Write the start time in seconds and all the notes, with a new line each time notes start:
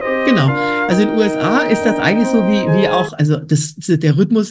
0.00 C4 G4 C5 D#5
0.45 D4 F4 A#4 F5
0.88 D#4 G5
1.80 D4
2.20 C4 C5
2.65 G#3 G#5